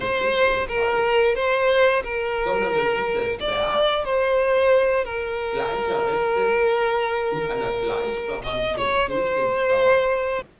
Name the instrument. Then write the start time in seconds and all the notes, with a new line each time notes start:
violin
0.00 C5
0.67 A#4
1.35 C5
2.03 A#4
3.40 D5
4.04 C5
5.04 A#4
8.43 D#5
8.77 C#5
9.09 C5